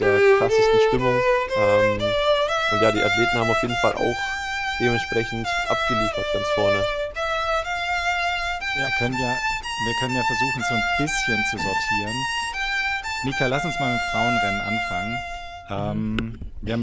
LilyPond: \new Staff \with { instrumentName = "violin" } { \time 4/4 \tempo 4 = 122 g'4 a'4 b'4 c''4 | d''4 e''4 f''4 e''8 f''8 | g''2. f''8 e''8~ | e''8 d''2 e''4 f''8~ |
f''4. g''4 a''4 ais''8~ | ais''8 a''4 f''4 g''4 a''8~ | a''8 ais''4 g''4 a''8 g''8 f''8~ | f''1 | }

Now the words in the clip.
der krassesten Stimmung. Ähm, und ja, die Athleten haben auf jeden Fall auch dementsprechend abgeliefert ganz vorne. Ja. Wir können ja, wir können ja versuchen, so ein bisschen zu sortieren. Mika, lass uns mal mit dem Frauenrennen anfangen. Ähm, wir haben